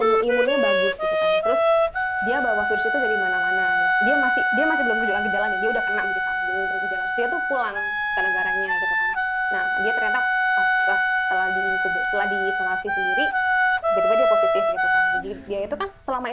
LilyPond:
\new Staff \with { instrumentName = "clarinet" } { \time 4/4 \tempo 4 = 126 a'8 b'8 cis''4 dis''4 e''4 | fis''1~ | fis''1~ | fis''1~ |
fis''16 gis''2 a''4 fis''8.~ | fis''1~ | fis''2. g''4 | fis''4 e''2 fis''4 | }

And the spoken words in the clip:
imunnya bagus gitu kan terus dia bawa virus itu dari mana-mana gitu. Dia masih dia masih belum menunjukkan gejala nih dia udah kena mungkin sama belum menunjukkan gejala. Terus dia tuh pulang ke negaranya gitu kan. Nah dia ternyata pas pas setelah diinkubasi setelah diisolasi sendiri tiba-tiba dia positif gitu kan. Dia itu kan selama